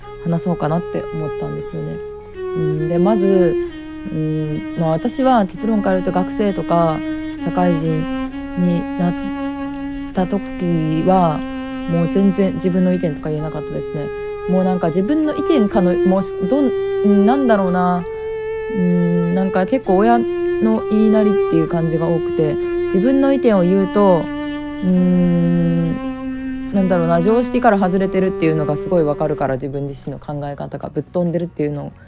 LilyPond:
\new Staff \with { instrumentName = "viola" } { \time 4/4 \tempo 4 = 65 gis'2~ gis'8 fis'8 f'4 | dis'2 cis'4 dis'4 | cis'8 c'8 cis'2 c'4~ | c'2~ c'8 gis'4.~ |
gis'8 g'8 f'8 g'2 a'8~ | a'4. f'4 g'4 f'8~ | f'4. d'4. c'4~ | c'4 b4 g2 | }